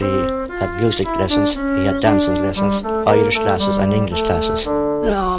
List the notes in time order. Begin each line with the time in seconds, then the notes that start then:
0.00 C4
0.48 F4
1.03 E4
1.29 D4
1.53 C#4
2.02 D4
2.55 G3
2.82 A3
3.06 A#3
3.33 A3
3.58 G3
4.10 A3
4.63 D3